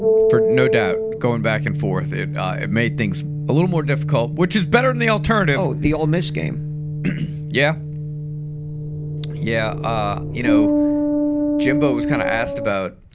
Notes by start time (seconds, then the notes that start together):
0.00 A3
1.15 D3
10.43 D4
12.13 C#4